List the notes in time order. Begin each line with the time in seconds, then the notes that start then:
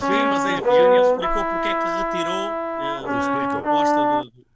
0.01 C#4
0.64 B3
1.21 E4
3.06 C#4
3.63 D4